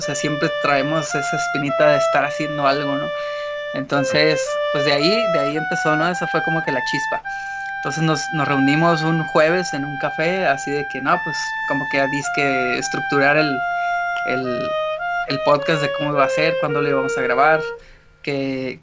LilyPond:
\new Staff \with { instrumentName = "clarinet" } { \time 4/4 \tempo 4 = 108 d''2 f''4 e''4 | d''2. c''4 | d''4 e''4 fis''4 g''4 | a''4 g''2.~ |
g''1 | a''2 f''4 g''4 | f''2 dis''4 f''8 dis''8 | cis''4 c''4 ais'2 | }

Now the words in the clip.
sea, siempre traemos esa espinita de estar haciendo algo, ¿no? Entonces, pues de ahí, de ahí empezó, ¿no? Esa fue como que la chispa. Entonces nos, reunimos un jueves en un café, así de que, no, pues como que que estructurar el, el, el, podcast de cómo iba a ser, cuándo lo íbamos a grabar, qué,